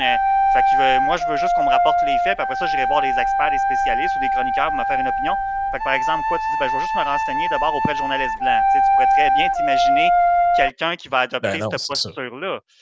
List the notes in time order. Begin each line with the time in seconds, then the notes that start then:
0.00 G5
1.18 F5
2.33 G5
5.78 A5
8.39 G5
9.54 F5